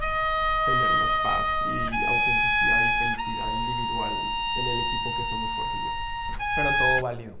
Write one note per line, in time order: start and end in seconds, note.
0.00 1.91 D#5
1.91 3.17 G#5
3.17 6.37 A#5
6.39 7.02 G#5